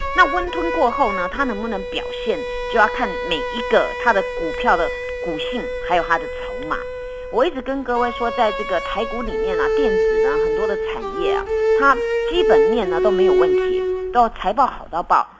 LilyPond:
\new Staff \with { instrumentName = "viola" } { \time 4/4 \tempo 4 = 136 cis''4 b'4 cis''4 b'4~ | b'1~ | b'1~ | b'1~ |
b'2 cis''2~ | cis''4 a'2.~ | a'4 g'4 a'4 ais'4 | a'4 fis'2. | }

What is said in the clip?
那温吞过后呢，它能不能表现，就要看每一个它的股票的股性，还有它的筹码。我一直跟各位说，在这个台股里面啊，电子呢很多的产业啊，它基本面呢都没有问题，都财报好到爆。